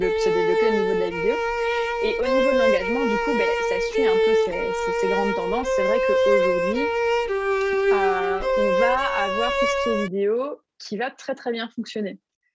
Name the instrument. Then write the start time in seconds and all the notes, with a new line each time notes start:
violin
0.00 A4
1.10 A#4
2.23 C5
2.79 A#4
3.93 A4
4.51 A#4
5.63 C5
6.74 A#4
7.28 G4
8.41 C5
8.97 C#5